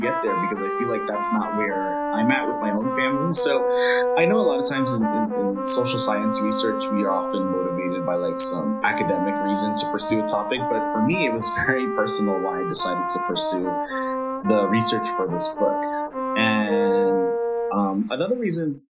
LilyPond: \new Staff \with { instrumentName = "trombone" } { \time 4/4 \tempo 4 = 108 e'8 f'8 g'4 f'8 e'8 d'4~ | d'4 c'4 b2~ | b8 c'8 d'8 b8 c'2~ | c'1 |
d'2 dis'4 d'4 | dis'8 f'8 g'2 f'4 | dis'8 d'8 c'4 f'4. dis'8 | d'4 c'4 ais2 | }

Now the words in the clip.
get there? Because I feel like that's not where I'm at with my own family. So I know a lot of times in, in, in, social science research, we are often motivated by like some academic reason to pursue a topic. But for me, it was very personal why I decided to pursue the research for this book. And um, another reason